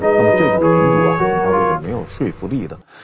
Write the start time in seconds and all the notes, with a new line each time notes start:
0.00 G#3 D#4 B4 D#5
0.30 F#3
0.57 E3 G#4 C#5
1.18 F#3 F#4 A#4
1.51 F4